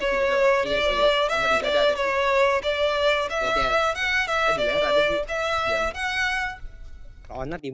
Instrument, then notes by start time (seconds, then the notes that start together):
violin
0.00 C#5
0.65 D5
1.29 E5
1.63 D5
1.95 C#5
2.63 D5
3.29 E5
3.95 F#5
4.27 E5
4.57 D5
5.28 E5
5.93 F#5